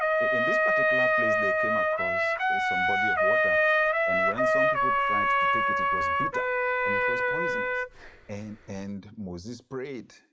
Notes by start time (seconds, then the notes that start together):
0.00 D#5
1.97 E5
2.39 F#5
3.16 D#5
3.93 E5
4.37 D#5
4.74 C#5
6.32 B4